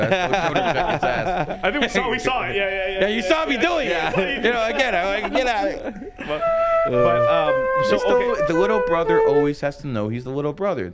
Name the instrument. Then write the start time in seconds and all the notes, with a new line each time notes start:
flute
0.00 F#5
6.38 E5
6.92 D5
7.45 C5
7.98 B4
8.27 C5
8.37 D5
8.51 B4
9.04 A4